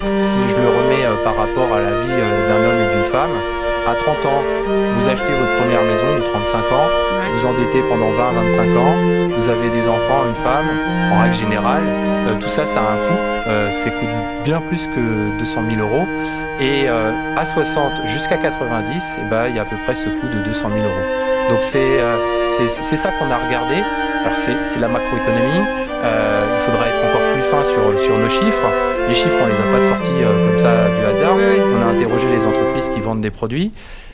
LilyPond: <<
  \new Staff \with { instrumentName = "violin" } { \time 4/4 \tempo 4 = 58 d''4. dis''8 f''4 d''4~ | d''8 dis''8 f''8 dis''8 d''4 c''4~ | c''4 d''4 g''4 dis''4 | f''2 g''2~ |
g''1 | a''4 ais''4 g''2 | gis''4 g''2 e''4 | f''8 e''8 d''2 c''4 | }
  \new Staff \with { instrumentName = "violin" } { \time 4/4 ais'2 c''4 ais'4~ | ais'4 c''4 ais'2 | a'4 ais'2. | c''4 ais'2.~ |
ais'1 | c''4 d''4 ais'2 | c''4 d''2 c''4~ | c''2 b'4 g'4 | }
  \new Staff \with { instrumentName = "viola" } { \time 4/4 g'4 f'2. | g'4 f'2 g'4 | f'2 dis'2~ | dis'4 d'4 dis'2~ |
dis'1~ | dis'4 f'4 dis'2~ | dis'4 d'4 g'2 | f'8 g'8 a'4 g'8. f'16 e'4 | }
  \new Staff \with { instrumentName = "cello" } { \time 4/4 g8 a8 ais4 a4 ais4 | a8 g8 a4 ais4 dis4 | f4 ais,4 dis8 f8 g4 | gis4 ais4 dis2~ |
dis2. dis'8 d'8 | c'4 ais4 dis'4 d'4 | c'4 b4 a8 b8 c'8 b8 | a8 g8 f4 g4 c4 | }
>>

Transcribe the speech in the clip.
si je le remets euh, par rapport à la vie euh, d'un homme et d'une femme, à 30 ans, vous achetez votre première maison ou 35 ans, vous endettez pendant 20-25 ans, vous avez des enfants, une femme, en règle générale, euh, tout ça, ça a un coût. Euh, ça coûte bien plus que 200 000 euros. Et euh, à 60 jusqu'à 90, eh ben, il y a à peu près ce coût de 200 000 euros. Donc c'est c'est ça qu'on a regardé. Alors c'est la macroéconomie. il faudra être encore plus fin sur, sur nos chiffres. Les chiffres, on les a pas sortis comme ça du hasard. On a interrogé les entreprises qui vendent des produits.